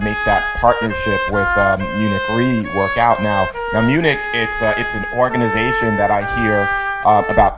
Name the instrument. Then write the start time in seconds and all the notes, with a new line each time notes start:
oboe
0.00 G#4
0.66 A#4
0.88 C5
1.32 F4
1.78 C5
2.63 C#5
3.09 C5
3.53 A#4
4.00 G#4
5.29 A4
6.19 G4
7.06 A4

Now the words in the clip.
make that partnership with um, Munich Re work out. Now, now Munich, it's uh, it's an organization that I hear. Uh, about